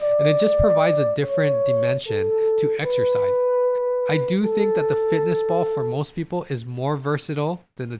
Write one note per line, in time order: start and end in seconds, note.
0.00 1.20 D5
1.20 2.00 C#5
2.05 2.81 A4
2.81 4.41 B4
4.41 6.01 A4